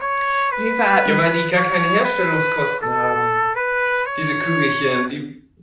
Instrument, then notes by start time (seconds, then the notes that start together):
trumpet
0.00 C#5
0.51 B4
1.55 C#5
2.04 B4
2.81 A4
3.55 B4
4.06 C#5